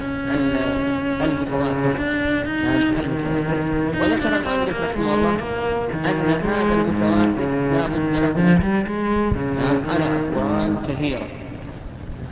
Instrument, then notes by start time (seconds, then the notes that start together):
cello
0.00 C#4
1.47 C#3
1.96 D4
2.45 D#4
2.96 D#3
3.93 D#4
4.19 D4
4.44 C4
4.70 A#3
4.94 G#3
5.39 A#3
5.92 D#3
6.41 G#3
6.87 G#2
7.35 C#3
7.87 D#3
8.36 F3
8.61 G3
8.86 G#3
9.34 C#3
9.82 D#3
10.35 G#2